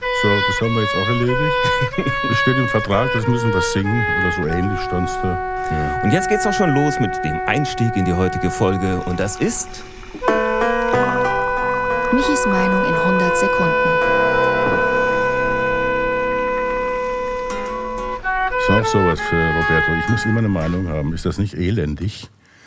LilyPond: \new Staff \with { instrumentName = "oboe" } { \time 4/4 \tempo 4 = 94 b'4 cis''4 b'4 cis''4~ | cis''8 b'8 ais'4 gis'4 fis'4~ | fis'1~ | fis'1 |
b'1~ | b'1~ | b'1~ | b'8 fis'8 b'8 a'8 gis'2 | }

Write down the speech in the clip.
So, das haben wir jetzt auch erledigt. Es steht im Vertrag, das müssen wir singen oder so ähnlich stand es da. Ja. Und jetzt geht's auch schon los mit dem Einstieg in die heutige Folge und das ist Michis Meinung in 100 Sekunden. Das Ist auch sowas für Roberto. Ich muss immer eine Meinung haben. Ist das nicht elendig?